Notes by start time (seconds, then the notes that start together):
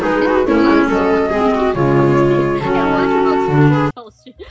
0.00 G#3 D#4 G#4 B4
0.25 F#4
0.45 A3 C#4 E4 C#5
0.69 G#3
0.88 F#3 A4 D#5
1.30 G#3 C4 G#4
1.54 F#4
1.74 C#3 G#3 F4 C#5
2.60 F#3 C#4 F#4 A4
3.48 D3 D4
3.68 G#4 B4